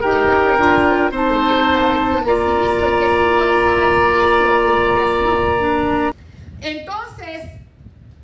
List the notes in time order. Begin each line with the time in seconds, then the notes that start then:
0.00 D#4 G4 A#4 G5
0.57 D4 F4
1.10 C4 D#4 C5 A5
2.24 A#3 F4 D5 A#5
5.59 D4